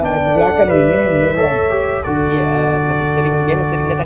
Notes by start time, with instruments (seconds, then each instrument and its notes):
0.00 tuba B3, trombone D4, horn D5, trumpet G5
0.33 tuba A3, trumpet F#5
0.66 tuba G3, trombone B4, trumpet E5
1.35 tuba A3, trombone A4, horn C#5
1.70 trombone G4
2.03 tuba D3, trombone F#4, horn A4, trumpet D5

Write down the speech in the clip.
di belakang ini Nirwan. iya eh, masih sering biasa sering datang